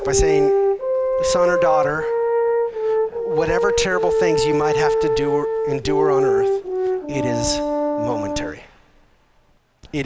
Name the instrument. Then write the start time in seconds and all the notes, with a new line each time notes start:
horn
0.00 G4
0.79 C5
1.94 A#4
2.72 A4
3.12 A#4
3.90 A4
5.83 G4
6.64 F#4
7.01 D4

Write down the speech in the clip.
by saying, Son or daughter, whatever terrible things you might have to do, endure on earth, it is momentary, it